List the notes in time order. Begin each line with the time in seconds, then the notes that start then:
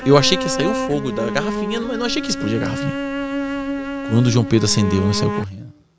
0.00 C4
0.92 G#3
1.82 C#4
4.53 G#3